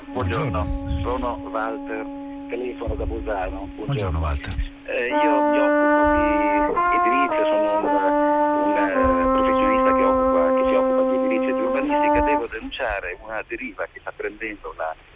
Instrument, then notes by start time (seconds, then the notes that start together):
trombone
0.00 C#4
5.09 D4
6.75 F4
7.29 D#4
7.85 D4
8.91 C4
11.88 D4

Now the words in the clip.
Buongiorno. Buongiorno. sono Walter, telefono da Bolzano. Buongiorno, Buongiorno Walter. Eh, io mi occupo di edilizia, sono un, un uh, professionista che, occupa, che, si occupa di edilizia e di urbanistica, devo denunciare una deriva che sta prendendo la